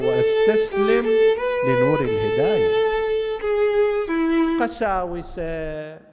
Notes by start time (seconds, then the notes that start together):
0.00 A4
0.71 G4
1.04 A4
1.37 B4
2.05 A4
3.41 G#4
4.08 E4